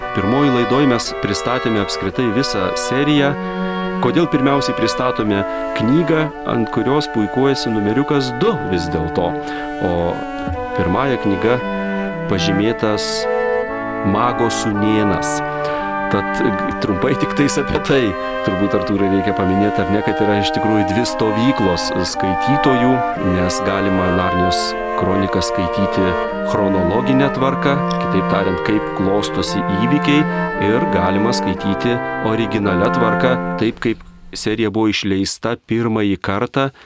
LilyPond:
<<
  \new Staff \with { instrumentName = "flute" } { \time 4/4 \tempo 4 = 57 d''4 e''4 d''4 cis''4 | d''4 e''4 fis''2~ | fis''2. e''4~ | e''2 d''2~ |
d''4 dis''4 f''4 g''4 | gis''4 g''8 f''8 dis''4 f''8 dis''8 | d''4 dis''4 d''4 c''4~ | c''4 ais'2 a'4 | }
  \new Staff \with { instrumentName = "oboe" } { \time 4/4 b'4 cis''4 b'4 ais'4 | b'4 a'2.~ | a'2 b'4.~ b'16 g'16 | a'4. g'8 fis'4 g'4 |
b'4 c''4 ais'2 | c''4 d''4 c''2 | ais'4. a'8 ais'2 | a'2 g'4 f'4 | }
  \new Staff \with { instrumentName = "trombone" } { \time 4/4 fis'4 g'4 fis'2~ | fis'4 e'4 d'2~ | d'1~ | d'8 b8 cis'4 d'2 |
g'2 f'4 dis'4~ | dis'4 d'4 g'4 f'4~ | f'4 dis'4 f'4 g'4 | f'8. dis'16 d'4 e'4 c'4 | }
  \new Staff \with { instrumentName = "cello" } { \time 4/4 b4 ais4 b4 fis4 | b4 cis'4 d'2 | d4 d'8 cis'8 b8 a8 g8 e8 | a4 a,4 d4 g4~ |
g4 c'4 d'4 dis'4 | c'4 b4 c'8 ais8 a4 | ais8 a8 g4 f4 dis4 | f4 g4 c4 f4 | }
>>